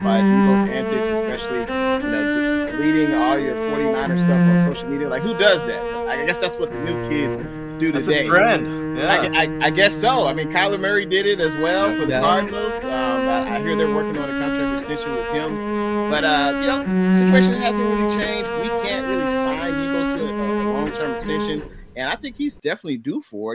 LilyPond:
\new Staff \with { instrumentName = "cello" } { \time 4/4 \tempo 4 = 89 g4 a4 ais8 c'8 d'4 | dis'4 a4 f4 ais4~ | ais2 ais,4 dis4~ | dis1~ |
dis4 dis'4 gis8 ais8 c'4 | gis4 cis'4 ais4 gis4 | cis'4 fis4 gis4 ais4 | c'4 cis'4 gis4 ais8 gis8 | }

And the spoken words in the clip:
by Deebo's antics, especially, you know, d- deleting all your 49er stuff on social media. Like, who does that? But I guess that's what the new kids do that's today. a trend. Yeah. I, I, I, guess so. I mean, Kyler Murray did it as well for the yeah. Cardinals. Um, I, I hear they're working on a contract extension with him. But uh, you know, situation hasn't really changed. We can't really sign Debo to a, a long-term extension, and I think he's definitely due for.